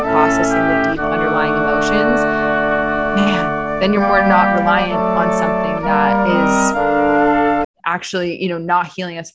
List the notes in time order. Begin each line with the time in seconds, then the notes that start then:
0.00 A2 C#4 A4 E5
0.49 G4
0.96 D3 A3 F#4 D5
3.94 G3 A#3 G4
4.88 F#3 A3 A4
5.80 G3 A#3 A#4
6.27 C4 D#5
6.73 D3 D4 F5
7.19 A4